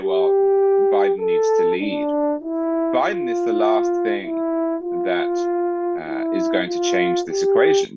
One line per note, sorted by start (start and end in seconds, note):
0.00 1.18 G4
1.18 1.78 A4
1.80 2.40 D4
2.40 3.01 E4
3.03 4.22 F4
4.22 4.80 E4
4.80 6.01 F4
6.05 6.65 E4
6.65 7.26 F4
7.29 7.85 G4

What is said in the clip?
well, Biden needs to lead. Biden is the last thing that uh, is going to change this equation